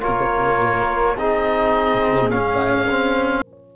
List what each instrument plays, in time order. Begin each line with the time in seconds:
0.00 cello A#3, trombone F4, saxophone A#4, oboe C#5
1.14 cello C4, trombone D#4, saxophone G#4, oboe D#5
2.30 trombone C#4, cello C#4, oboe F5
2.89 trombone C4